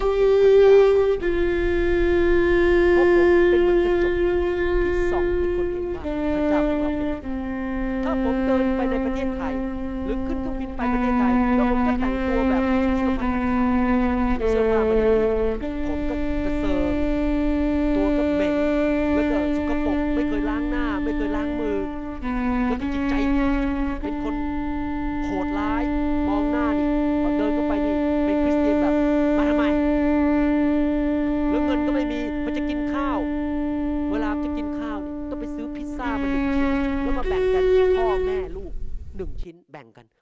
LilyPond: \new Staff \with { instrumentName = "viola" } { \time 4/4 \tempo 4 = 50 g'4 f'2.~ | f'4 d'4 c'2~ | c'4 b4 c'4 b4 | a4 d'2.~ |
d'2~ d'8 b8 cis'4 | d'1~ | d'1~ | d'2 cis'4 fis'4 | }